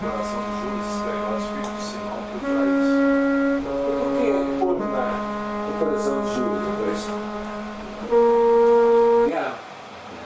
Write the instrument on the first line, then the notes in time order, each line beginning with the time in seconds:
bassoon
0.00 G#3
2.41 C#4
3.63 C#3
4.78 G#3
8.09 A#3